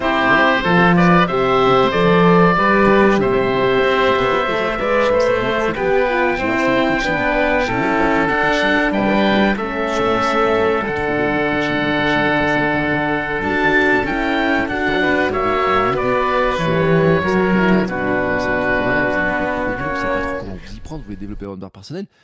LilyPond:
<<
  \new Staff \with { instrumentName = "oboe" } { \time 4/4 \tempo 4 = 94 c''4. d''8 e''4 d''4~ | d''4 e''2.~ | e''4 g''2.~ | g''4 fis''4 g''4 e''4~ |
e''4 fis''2.~ | fis''4 a''4 g''4 fis''4 | e''4 d''4 cis''2 | b'2. cis''4 | }
  \new Staff \with { instrumentName = "oboe" } { \time 4/4 g'4 a'8 b'8 c''2 | b'4 c''2~ c''8 d''8 | c''4 b'4 c''4 b'4 | a'2 b'4 a'4~ |
a'1~ | a'2.~ a'8 b'8 | cis''4 b'2 ais'4 | fis'1 | }
  \new Staff \with { instrumentName = "horn" } { \time 4/4 e'4 f'4 g'4 a'4 | g'2. a'8 b'8~ | b'8 a'8 g'8 f'8 e'4 d'4 | e'4 d'2 cis'4~ |
cis'4 d'2.~ | d'4 fis'4 e'4 fis'4~ | fis'2 g'4 fis'8 e'8 | d'2. cis'4 | }
  \new Staff \with { instrumentName = "cello" } { \time 4/4 c'4 f4 c4 f4 | g4 c4 c'8 b8 a8 gis8 | a4 b4 c'4 b4 | cis'4 d'4 g4 a4~ |
a4 d2.~ | d4 d'4 cis'4 d'4 | ais4 b4 e4 fis4 | b,2 b4 ais4 | }
>>